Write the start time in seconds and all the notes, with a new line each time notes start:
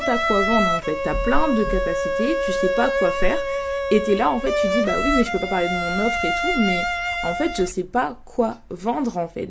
0.00 E5
0.82 C#5
4.46 D5
4.86 E5
5.24 F5